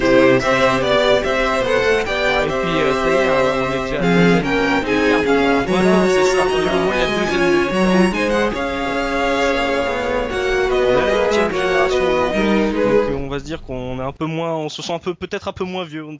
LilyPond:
<<
  \new Staff \with { instrumentName = "violin" } { \time 4/4 \tempo 4 = 146 c''4 e''4 d''4 e''4 | fis''4 g''4 e''2~ | e''4.~ e''16 f''4 g''4 gis''16~ | gis''8. f''4 ais''2~ ais''16~ |
ais''8. gis''2 ais''4 gis''16~ | gis''16 fis''8 f''2.~ f''16~ | f''4 fis''4 dis''4. e''8 | fis''4 dis''2 b'4 | }
  \new Staff \with { instrumentName = "violin" } { \time 4/4 g'4 c''4 d''4 c''4~ | c''4 d''4 c''2~ | c''4.~ c''16 gis'4 ais'4 gis'16~ | gis'4.~ gis'16 cis''2 dis''16~ |
dis''4.~ dis''16 cis''2 c''16~ | c''8. cis''2.~ cis''16~ | cis''2 b'2 | cis''4 b'4 ais'4 gis'4 | }
  \new Staff \with { instrumentName = "viola" } { \time 4/4 e'4 g'2. | a'4 g'2.~ | g'4.~ g'16 c'4 cis'4 dis'16~ | dis'8. cis'4 fis'2~ fis'16~ |
fis'4.~ fis'16 f'4 fis'8 f'8 dis'16~ | dis'16 gis'2.~ gis'8.~ | gis'4 fis'2 gis'4 | fis'2 dis'2 | }
  \new Staff \with { instrumentName = "cello" } { \time 4/4 c4 c'4 b4 c'4 | b8 a8 b4 c'2~ | c'4.~ c'16 f4 ais4 c'16~ | c'8. cis'4 fis4 fis'8 f'8 dis'16~ |
dis'16 cis'8 b8 gis8 cis'4 fis4 gis16~ | gis8. cis'2.~ cis'16 | b4 ais4 b4 ais8 gis8 | ais4 b4 g4 gis4 | }
>>